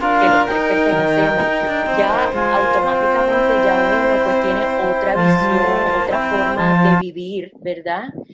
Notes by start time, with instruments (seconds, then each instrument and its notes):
0.00 cello D4, trombone F4, violin A#4, clarinet F5
0.46 cello D#4, trombone D#4, clarinet G5
0.92 cello D#3
1.41 cello D#4
1.67 cello D4
1.86 cello C4, violin C5
2.08 cello A#3
2.32 cello G#3, trombone F4, clarinet G#5
2.59 cello A#3
2.82 cello C4, clarinet G5
3.30 trombone E4
5.14 cello F3, trombone F4, clarinet A5
5.40 cello G3
5.62 cello A3
5.89 cello A#3
6.09 cello C4, trombone E4, clarinet G5
6.56 cello F3, trombone F4, clarinet A5